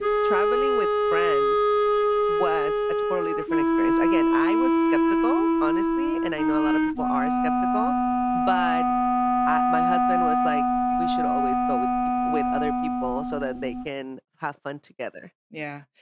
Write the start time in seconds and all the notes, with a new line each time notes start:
0.01 G#4
3.48 E4
6.34 D#4
6.93 B3